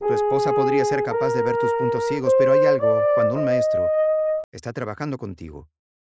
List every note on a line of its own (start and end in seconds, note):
0.01 1.10 G#4
1.10 2.21 A#4
2.24 2.79 C5
2.79 3.34 D5
3.35 4.44 D#5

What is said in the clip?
Tu esposa podría ser capaz de ver tus puntos ciegos, pero hay algo cuando un maestro está trabajando contigo